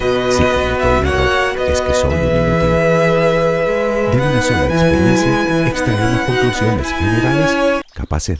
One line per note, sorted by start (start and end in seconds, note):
0.00 0.50 B2
0.00 2.09 F#4
0.00 1.02 B4
0.00 0.78 D#5
0.50 1.03 B3
0.78 1.04 E5
1.03 1.56 A#3
1.03 1.54 C#5
1.03 1.56 F#5
1.54 2.09 B3
1.54 7.28 B4
1.54 2.09 D#5
2.09 3.66 E3
2.09 4.19 G#4
2.09 4.17 E5
3.66 4.18 G#3
4.17 4.69 B3
4.17 4.71 D#4
4.17 4.69 F#5
4.69 4.93 E3
4.69 5.73 E4
4.69 5.73 G#5
4.93 5.18 F#3
5.18 5.44 G#3
5.49 5.71 E3
5.71 5.97 B3
5.71 5.99 D#4
5.71 6.78 F#5
5.99 6.27 C#4
5.99 6.26 E4
6.26 6.52 D#4
6.26 6.52 F#4
6.52 6.78 B3
6.52 6.79 D#4
6.78 7.02 E4
6.78 7.82 E4
6.78 7.82 G#5
7.02 7.28 D#4
7.28 7.80 C#4
7.28 7.82 C#5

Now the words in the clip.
Si cometo un error, es que soy un inútil. De una sola experiencia extraemos conclusiones generales capaces